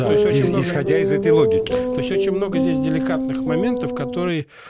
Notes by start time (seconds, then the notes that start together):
0.03 G#3
0.42 F3
0.84 G3
1.23 A3
1.69 B3
2.11 G3
2.52 C4
3.46 B3